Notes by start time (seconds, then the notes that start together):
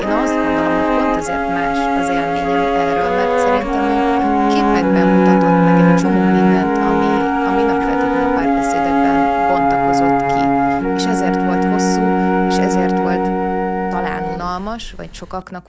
0.00 C4 D#4 G#4 D#5
1.19 C#4 F5
2.41 G#4 C#5
3.01 B3
3.62 A#3 C#4 F#5
4.22 G#3
4.80 F#3 B4 G#5
5.41 F3
6.01 F#3 A#4 F#5
6.61 G#3
7.21 A#3
7.83 B3
8.40 C#4 G#4 F5
9.59 C#3
10.79 F#3 A#4 F#5